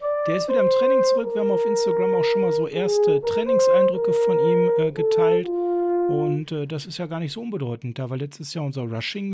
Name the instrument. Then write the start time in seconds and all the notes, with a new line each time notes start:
horn
0.00 D5
0.48 C5
1.23 A#4
2.71 G#4
3.22 A#4
3.45 C5
3.94 A#4
4.95 A4
5.43 F4